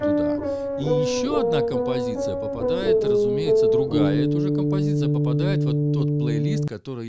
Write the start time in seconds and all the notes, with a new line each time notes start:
0.00 D4
0.41 C#4
0.85 B3
1.31 A#3
1.72 B3
2.14 C#4
2.60 B3
2.84 A3
3.00 G#3
3.45 A3
3.89 D3